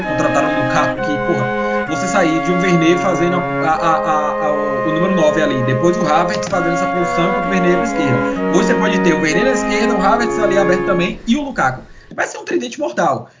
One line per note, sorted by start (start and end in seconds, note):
0.00 0.96 C4
0.00 0.96 D#4
0.00 0.95 D#5
0.00 0.92 G#5
0.96 1.87 G#3
0.96 7.42 G#4
0.96 1.85 C5
0.96 1.87 F#5
1.85 2.79 C#4
1.85 3.69 C#5
1.85 3.72 F5
2.81 3.72 C#3
3.72 6.48 G#3
3.72 6.49 C5
3.72 6.52 D#5
6.49 6.95 C#4
6.49 7.88 C#5
6.49 8.35 F5
6.98 7.43 B3
7.43 7.86 A#3
7.43 9.26 C#4
7.86 8.32 G#3
7.86 8.36 B4
8.35 9.24 F#3
8.35 9.27 A#4
8.35 10.19 D#5
9.24 10.16 G#3
9.24 10.18 C4
9.24 11.12 G#4
10.19 11.11 C#3
10.19 11.12 F4
10.19 11.11 C#5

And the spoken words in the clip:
Contrataram o Lukaku, que, porra, você sair de um Vernet fazendo a, a, a, o número 9 ali, depois o Havertz fazendo essa posição enquanto o Vernet para a esquerda. Hoje você pode ter o Vernet na esquerda, o Havertz ali aberto também e o Lukaku. Vai ser um tridente mortal.